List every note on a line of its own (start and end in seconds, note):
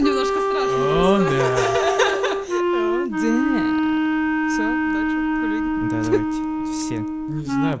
0.01 2.47 G4
2.47 3.09 F4
3.09 7.42 D#4
7.45 7.73 C#4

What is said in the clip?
немножко страшно. О, да. О, да. Все, дальше, коллеги. Да, давайте. Все. Не знаю,